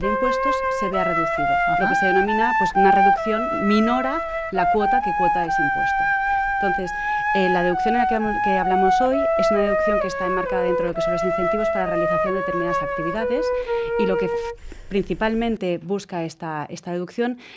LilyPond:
\new Staff \with { instrumentName = "flute" } { \time 4/4 \tempo 4 = 132 c''2 e''4 f''4 | g''4 a''4 g''4 e''4~ | e''2 f''8 g''8 gis''4 | g''2. gis''4~ |
gis''4 fis''4 gis''4 fis''4 | e''4 dis''4 cis''4 b'4 | e''2 dis''4 cis''4~ | cis''4 b'4 ais'2 | }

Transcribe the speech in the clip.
de impuestos, se vea reducido que se denomina pues, una reducción minora la cuota que cuota es impuesto. Entonces, eh, la deducción en la que, hablamos hoy es una deducción que está enmarcada dentro de lo que son los incentivos para la realización de determinadas actividades y lo que principalmente busca esta, esta deducción